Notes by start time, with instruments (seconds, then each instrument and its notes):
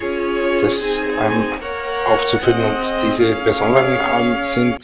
0.00 cello C#4, viola F4, violin G#4 C#5
0.80 cello C4, viola D#4, violin G#5
1.59 cello A#3, viola A#4, violin C#5 F#5
2.40 cello C4, viola G#4, violin D#5
3.18 cello C#4, violin C#5 F5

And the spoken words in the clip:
das ähm, aufzufüllen und diese Personen sind